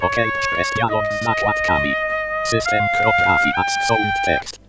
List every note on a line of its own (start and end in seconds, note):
0.00 0.87 C#5
0.88 2.65 D#5
2.65 3.53 F5
3.53 4.41 G5